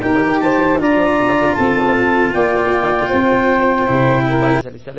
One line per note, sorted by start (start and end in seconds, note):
0.00 0.77 D#4
0.00 0.79 G4
0.00 0.41 A#4
0.00 0.38 G5
0.39 0.79 C5
0.39 0.78 A5
0.78 1.55 D4
0.78 3.86 F4
0.78 1.54 D5
0.78 1.54 A#5
1.54 2.34 C4
1.54 2.31 A4
1.54 2.31 A5
2.32 3.11 A#3
2.32 3.07 D5
2.32 4.61 G5
3.07 3.88 C4
3.07 4.23 C5
3.86 4.61 C3
3.86 4.61 E4
4.28 4.61 A#4